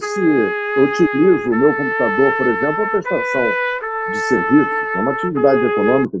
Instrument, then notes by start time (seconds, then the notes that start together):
trumpet
0.01 G#4
1.51 A4
3.04 B4
3.81 A4
5.35 G#4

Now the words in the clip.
se eu utilizo o meu computador, por exemplo, a prestação de serviços, é uma atividade econômica